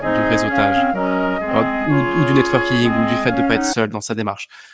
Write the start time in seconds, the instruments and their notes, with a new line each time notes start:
0.00 bassoon C4, clarinet D#4, oboe G#4, flute D#5
0.45 clarinet C#4, bassoon C#4, flute F5
0.73 clarinet C4
0.92 bassoon F#3, clarinet C#4, oboe A#4, flute D#5
1.39 bassoon G#3, clarinet C4, oboe G#4
1.88 bassoon C#3, clarinet F4, flute C#5
2.80 bassoon G#3, clarinet C4, flute D#5
3.27 bassoon C#4, clarinet C#4, flute F5
3.52 clarinet D#4, flute F#5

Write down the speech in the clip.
du réseautage euh, ou, du networking ou du fait de pas être seul dans sa démarche.